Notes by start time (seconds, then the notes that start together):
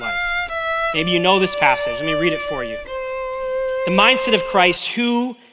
0.00 F5
0.48 E5
0.94 D5
2.87 C5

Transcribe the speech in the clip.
life. Maybe you know this passage. Let me read it for you. The mindset of Christ, who,